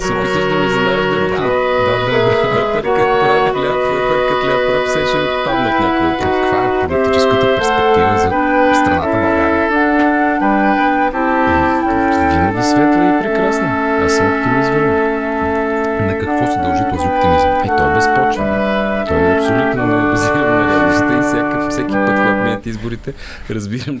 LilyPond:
<<
  \new Staff \with { instrumentName = "flute" } { \time 4/4 \tempo 4 = 85 cis''2 dis''4 e''4 | fis''4 dis''2~ dis''8. g''16~ | g''16 fis''4. e''4 fis''4 g''16~ | g''8. e''4 fis''4 g''4 a''16~ |
a''8. g''4 fis''4 e''4~ e''16~ | e''2. fis''4 | g''4 fis''4 e''2 | d''2. b'4 | }
  \new Staff \with { instrumentName = "oboe" } { \time 4/4 ais'2 b'2 | cis''4 b'2.~ | b'4.~ b'16 c''2 b'16~ | b'8. a'2 b'4 g'16~ |
g'8. a'2.~ a'16~ | a'1 | b'4 fis'4 b'4 a'8 g'8 | fis'2. g'4 | }
  \new Staff \with { instrumentName = "clarinet" } { \time 4/4 fis'2. gis'4 | fis'2.~ fis'8. e'16~ | e'8. fis'4 g'4 a'4 d'16~ | d'8. e'4 d'2 e'16~ |
e'4.~ e'16 d'4 cis'4~ cis'16~ | cis'2. d'4~ | d'2. cis'4 | d'1 | }
  \new Staff \with { instrumentName = "bassoon" } { \time 4/4 fis2 b4 ais8 gis8 | ais4 b2~ b8. e'16~ | e'8. dis'4 c'4 a4 b16~ | b8. cis'4 d'4 g8 b8 c'16~ |
c'8. cis'4 d'4 a4~ a16~ | a2. d'8 cis'8 | b4 a4 g4 a4 | d2. g4 | }
>>